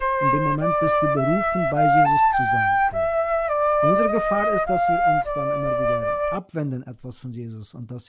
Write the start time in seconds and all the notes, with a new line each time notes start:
0.00 C5
0.60 D5
1.15 E5
1.75 F5
2.04 A5
2.32 G5
2.92 E5
3.48 D5
4.07 D#5
4.66 F5
5.25 D5